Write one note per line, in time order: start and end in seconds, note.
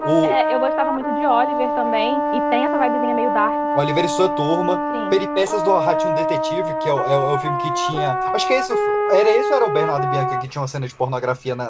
0.00 0.99 D#4
0.99 5.45 D4
5.49 6.96 D#4
6.96 7.44 F#4
7.44 7.93 F4
7.95 8.69 F#4
8.69 9.93 G#4
9.96 10.46 F#4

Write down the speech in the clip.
O É, eu gostava muito de Oliver também. E tem essa vibezinha meio dark. Oliver e sua turma. Sim. Peripécias do Ratinho Detetive, que é o, é o- é o filme que tinha. Acho que é esse. Era esse ou era o Bernardo e Bianca que tinha uma cena de pornografia na,